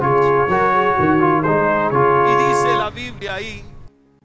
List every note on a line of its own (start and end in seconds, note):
0.00 0.48 C#3
0.00 0.47 F4
0.00 0.49 G#4
0.00 1.43 C#5
0.48 0.95 F#3
0.48 1.19 F#4
0.48 0.72 A#4
0.73 0.94 G#4
0.94 1.46 D#3
0.94 1.41 F#4
1.19 1.43 F4
1.41 1.90 G#3
1.41 1.94 D#4
1.41 2.83 G#4
1.41 1.90 C5
1.90 2.85 C#3
1.90 2.88 F4
1.90 2.85 C#5